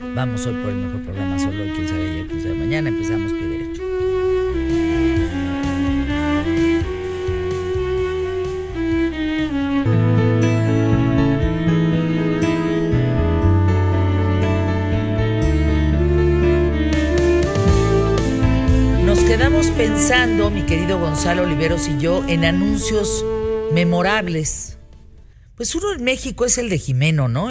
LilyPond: \new Staff \with { instrumentName = "viola" } { \time 4/4 \tempo 4 = 79 b4. cis'8 dis'4 e'4~ | e'4 fis'4 e'4 cis'4 | d'8 e'8 fis'2~ fis'8 e'8 | dis'8 cis'8 b4 cis'4 dis'4~ |
dis'4 d'2. | dis'4 f'4 dis'8 f'8 g'4 | c'4 f'8 e'8 d'8 e'8 d'4~ | d'4 cis'4 a2 | }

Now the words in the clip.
Vamos hoy por el mejor programa solo hoy, quién sabe ayer, quién sabe mañana. Empezamos pie derecho. Quedamos pensando, mi querido Gonzalo Oliveros y yo, en anuncios memorables pues uno en México es el de Jimeno, ¿no?